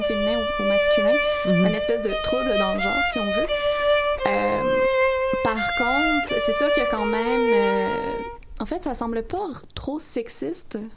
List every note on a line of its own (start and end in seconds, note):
0.00 2.08 D5
2.08 2.78 D#5
2.78 3.12 F5
3.12 3.47 D#5
3.47 4.17 D5
4.18 5.56 C5
5.56 6.25 F5
6.28 6.97 D5
6.97 8.37 A#4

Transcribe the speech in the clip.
au féminin ou au masculin. Mhm. Une espèce de trouble dans le genre, si on veut. Euh, par contre, c'est sûr qu'il y a quand même... euh, en fait, ça semble pas trop sexiste